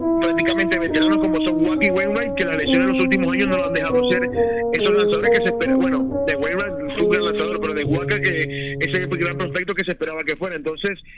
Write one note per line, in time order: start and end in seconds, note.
0.00 0.87 E4
0.89 1.75 D#4
1.75 2.62 C#4
2.65 3.45 C4
3.45 3.89 C#4
3.89 4.32 B3
4.34 4.77 A#3
4.77 5.21 G#3
5.22 5.64 A#3
5.64 6.08 C4
6.10 6.95 C#4
6.95 7.82 G#3
7.85 9.56 C#3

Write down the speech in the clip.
prácticamente veteranos como son Waka y Wainwright que las lesiones en los últimos años no lo han dejado ser esos lanzadores que se espera bueno de Wainwright fue un gran lanzador pero de Waka que ese gran prospecto que se esperaba que fuera entonces